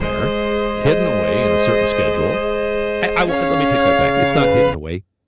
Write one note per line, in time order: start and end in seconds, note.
0.00 3.27 G#3
0.00 4.75 G#4
0.00 3.26 C5
0.00 3.31 D#5
3.27 4.00 C#4
3.27 4.37 C#5
3.27 4.75 F5
4.00 4.73 C#3
4.38 4.75 B4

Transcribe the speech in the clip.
there, hidden away in a certain schedule. I, I let me take that back. It's not hidden away.